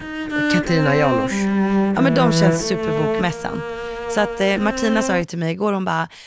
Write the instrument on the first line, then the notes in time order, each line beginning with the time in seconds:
cello
0.00 D#4
0.30 D4
0.66 C4
1.30 G3
1.96 E3
2.60 A3
3.25 A#3
4.57 C4